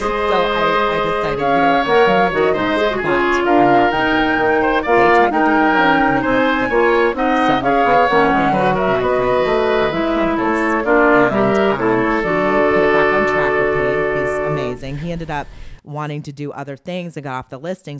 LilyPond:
<<
  \new Staff \with { instrumentName = "flute" } { \time 4/4 \tempo 4 = 130 dis''2. f''4 | fis''8 f''8 dis''4. cis''4 f''8~ | f''8 g''2 f''4 g''8~ | g''4. gis''2 fis''8~ |
fis''8 f''4 fis''4. e''8 dis''8~ | dis''4. e''4 cis''4 d''8~ | d''8 e''4 cis''4 d''4.~ | d''1 | }
  \new Staff \with { instrumentName = "oboe" } { \time 4/4 c''2. cis''4~ | cis''4. c''4 gis'4 ais'8~ | ais'2 c''8 d''4 ais'8~ | ais'4. c''4 cis''4 dis''8~ |
dis''8 cis''2 b'8 ais'8 b'8~ | b'2~ b'8 a'4 f'8~ | f'8 ais'4 a'2~ a'8~ | a'1 | }
  \new Staff \with { instrumentName = "clarinet" } { \time 4/4 gis'1 | ais'4 fis'8 dis'8 gis'16 fis'16 f'4.~ | f'8 dis'2 f'4 dis'8~ | dis'2~ dis'8 f'4 dis'8~ |
dis'8 gis'4 cis'4 fis'4.~ | fis'4. e'2 d'8~ | d'8 g'4 e'4 fis'4.~ | fis'1 | }
  \new Staff \with { instrumentName = "bassoon" } { \time 4/4 gis2. cis'4 | ais8 fis8 dis8 gis4 cis4 d'8~ | d'8 dis'4 dis4 ais4 dis'8~ | dis'8 cis'4 c'4 ais4 c'8~ |
c'8 cis'8 b8 ais8 gis8 fis4 b8~ | b8 a4 gis4 a4 ais8~ | ais8 g4 a4 d4.~ | d1 | }
>>